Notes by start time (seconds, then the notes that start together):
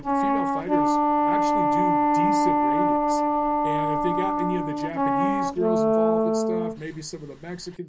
0.00 C#4
0.63 D4
4.91 C#4
5.53 A3